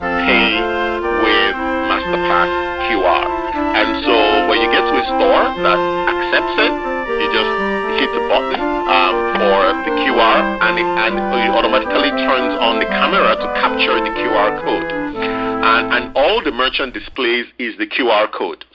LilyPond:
<<
  \new Staff \with { instrumentName = "flute" } { \time 4/4 \tempo 4 = 119 f''2 g''2 | a''4. g''8 a''2 | f''4 g''2 a''4~ | a''2 ais''2~ |
ais''4 a''4 g''2~ | g''4 a''4 g''4 c''8 d''8 | e''2 d''4 c''4 | b'2 a'2 | }
  \new Staff \with { instrumentName = "oboe" } { \time 4/4 a'8 ais'8 c''4 d''4 c''4~ | c''2. e''4 | a'4 d''4 c''2~ | c''4 d''2.~ |
d''8 e''8 f''8 e''8 d''4 c''4~ | c''2 b'4 a'8 g'8~ | g'4 c''4. b'4 a'8~ | a'4 gis'4 e'2 | }
  \new Staff \with { instrumentName = "clarinet" } { \time 4/4 c'4 f'2 e'4 | f'2. e'4 | f'2 e'4 f'4~ | f'2 g'2~ |
g'4 f'2 e'8 d'8 | e'4 f'4. e'4 d'8 | c'8 d'8 c'8 b8 a8 b8 c'8 e'8 | f'8 b8 e'8 d'8 c'2 | }
  \new Staff \with { instrumentName = "bassoon" } { \time 4/4 f8 g8 a4 ais4 c'4 | f4 f'4. e'8 d'8 cis'8 | d'8 c'8 ais4 c'4 f4 | f'8 e'8 d'8 c'8 ais8 a8 g8 a8 |
ais8 c'8 d'8 c'8 ais8 g8 c'8 ais8 | a8 g8 f4 g4 a8 b8 | c'8 b8 a8 g8 fis8 gis8 a4 | d4 e4 a,2 | }
>>